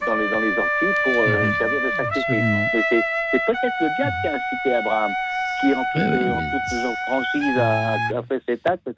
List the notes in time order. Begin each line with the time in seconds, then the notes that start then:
0.00 D5
2.10 E5
3.53 F#5
7.40 G#5